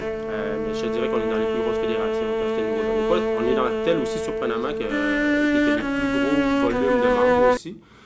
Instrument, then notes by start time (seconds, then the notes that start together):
cello
0.00 A3
4.90 D4
5.81 C#4
6.71 B3